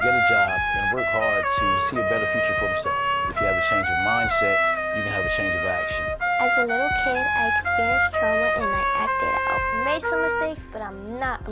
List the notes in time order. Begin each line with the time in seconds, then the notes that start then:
0.00 F5
0.47 G#5
0.96 E5
1.20 D#5
1.43 C#5
1.95 D#5
2.83 C#5
3.35 E5
3.82 F#5
4.30 E5
4.76 D#5
6.20 F5
6.68 F#5
7.15 G#5
7.64 F5
8.12 D#5
8.60 C#5
9.06 C5
10.03 A#4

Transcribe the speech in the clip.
get a job, and work hard to see a better future for himself. If you have a change of mindset, you can have a change of action. As a little kid, I experienced trauma and I acted out. Made some mistakes, but I'm not a